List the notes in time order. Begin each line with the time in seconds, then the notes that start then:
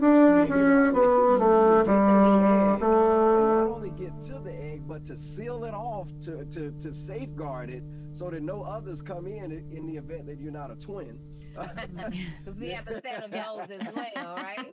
0.00 D4
0.48 C#4
0.92 B3
1.38 A3
1.85 G3
2.80 A3
3.68 D3